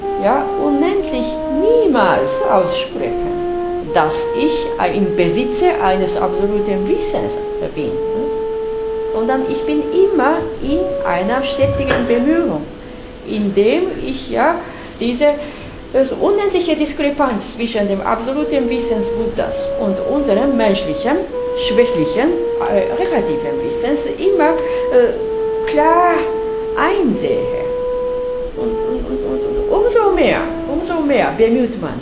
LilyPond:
\new Staff \with { instrumentName = "horn" } { \time 4/4 \tempo 4 = 62 g'4 dis'4 c''4 f'4 | ais'4 gis'2. | a'2. cis''4~ | cis''4 b'2.~ |
b'2. ais'4 | cis''2 b'4 ais'4~ | ais'4 b'4 a'2 | b'4. a'8 gis'4 e'4 | }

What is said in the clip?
ja unendlich niemals aussprechen dass ich im Besitze eines absoluten Wissens bin, sondern ich bin immer in einer stetigen Bemühung, indem ich ja diese das unendliche Diskrepanz zwischen dem absoluten Wissens Buddhas und unserem menschlichen, schwächlichen, äh, relativen Wissens immer äh, klar einsehe. Und, und, und, und umso mehr, umso mehr bemüht man